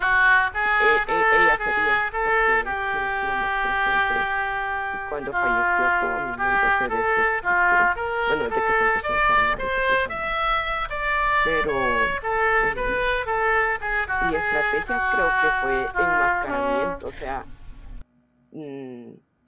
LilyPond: \new Staff \with { instrumentName = "oboe" } { \time 4/4 \tempo 4 = 113 fis'4 gis'4 a'4 gis'4 | a'4 g'2.~ | g'2 f'2 | g'4 a'4 f'4 ais'4 |
a'4 d''4 c''4 e''4~ | e''8 d''4. cis''4 a'4 | b'4 a'4 gis'8 fis'8 gis'4 | fis'2 f'4 cis'4 | }